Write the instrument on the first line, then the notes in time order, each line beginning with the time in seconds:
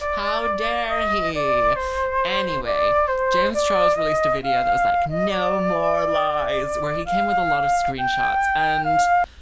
flute
0.00 D5
0.88 D#5
1.34 D5
1.75 C5
2.65 D5
3.07 C5
3.53 D5
3.94 D#5
4.42 F5
5.09 D#5
5.29 D5
7.05 F5
7.97 G5
8.84 F5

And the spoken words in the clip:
How dare he? Anyway, James Charles released a video that was like, No more lies, where he came with a lot of screenshots. And